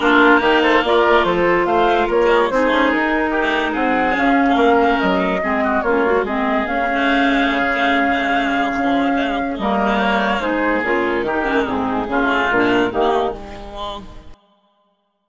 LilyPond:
<<
  \new Staff \with { instrumentName = "flute" } { \time 4/4 \tempo 4 = 144 ais'4. c''8 d''4 c''4 | f''4 cis''4 c''4 ais'4~ | ais'4 fis''4 f''2 | dis''2 cis''4 dis''4 |
f''1~ | f''2. dis''4 | cis''4 c''4 ais'2 | gis'2 ais'4 g'4 | }
  \new Staff \with { instrumentName = "oboe" } { \time 4/4 f'4 g'8 a'8 ais'4 a'4 | c''4 ais'4 gis'2 | g'4 gis'2 ais'4~ | ais'4 gis'8 fis'8 f'4 gis'4~ |
gis'1~ | gis'2. ais'4~ | ais'4 gis'2 g'4 | dis'4 f'2 dis'4 | }
  \new Staff \with { instrumentName = "clarinet" } { \time 4/4 d'4 dis'4 f'2~ | f'2 dis'2~ | dis'2 cis'2~ | cis'4 c'4 cis'8 fis'8 c'4 |
cis'1~ | cis'2. ais4~ | ais4 dis'4 f'4 dis'8 cis'8 | c'4 cis'4 d'4 ais4 | }
  \new Staff \with { instrumentName = "bassoon" } { \time 4/4 ais4 dis4 ais4 f4 | a4 ais4 c'8 cis'8 dis'4~ | dis'4 c'4 cis'4 ais4 | fis4 gis4 ais4 gis4 |
cis'2 cis2~ | cis4 cis'2 g4~ | g4 gis4 cis4 dis4 | gis,4 cis4 ais,4 dis4 | }
>>